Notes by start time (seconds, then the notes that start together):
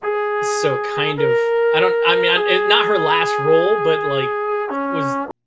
0.03 G#4
1.17 A#4
2.35 G#4
4.70 C#4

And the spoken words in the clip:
So kind of, I don't, I mean, I- it, not her last role, but like it was